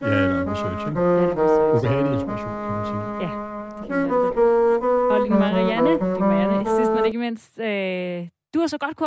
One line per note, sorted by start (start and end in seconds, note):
0.01 0.45 C#4
0.45 0.91 G#3
0.95 1.35 F3
1.35 1.80 D#3
1.83 2.26 C#3
2.26 3.86 G#3
3.88 4.07 C#4
4.07 4.30 B3
4.35 4.80 A#3
4.80 5.25 B3
5.29 5.50 G3
5.50 5.73 F#3
5.74 5.97 E3
5.99 6.18 F#3
6.18 6.63 G3
6.63 7.09 A3